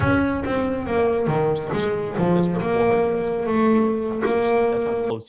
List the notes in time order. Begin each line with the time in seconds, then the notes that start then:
0.00 C#4
0.45 C4
0.86 A#3
1.27 D#3
1.73 G#3
2.17 F3
2.61 A#3
3.46 A3
4.25 A#3